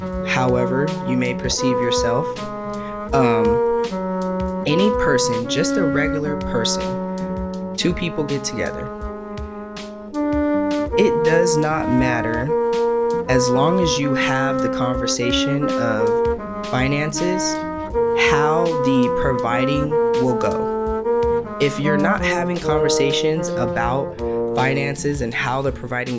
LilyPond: \new Staff \with { instrumentName = "bassoon" } { \time 4/4 \tempo 4 = 77 fis2 b4 gis4 | ais4 fis4 b4 cis'4 | fis2 gis2~ | gis4 d'4 ais4 dis'4 |
ais4 b4 c'4. cis'8 | c'8 ais8 gis4 dis'4 ais4 | b4 c'8 ais8 a4 ais8 gis8 | g8 f8 dis4 f4 ais,4 | }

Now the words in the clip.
however you may perceive yourself, um, any person, just a regular person, two people get together. It does not matter as long as you have the conversation of finances, how the providing will go if you're not having conversations about finances and how the providing